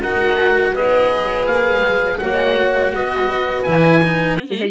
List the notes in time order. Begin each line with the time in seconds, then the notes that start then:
0.00 D#4 F#4 A#4 F#5
0.72 B3 G#4 B4 D#5
1.46 A#3 F5
1.81 G#3
2.18 A#3 F#4 C#5 F#5
2.93 B3 B4 D#5
3.63 E3 E4 G#5
4.03 D#4